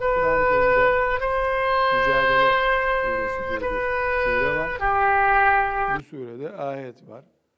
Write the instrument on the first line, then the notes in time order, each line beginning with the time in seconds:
oboe
0.00 B4
1.20 C5
3.61 B4
4.79 G4